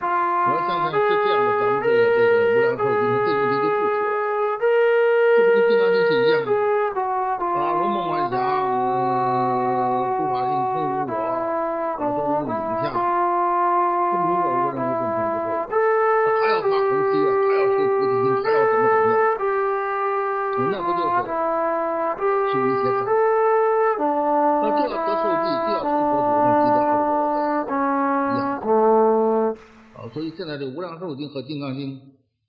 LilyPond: \new Staff \with { instrumentName = "trombone" } { \time 4/4 \tempo 4 = 65 f'4 gis'4 ais'4 gis'4~ | gis'4 ais'2 gis'8 fis'8 | f'4 fis'2. | e'4 d'8 e'8 f'2 |
e'4 a'4 g'2 | a'4 g'4. f'8 e'4 | g'4 a'4 d'4 e'4 | d'2 cis'4 a4 | }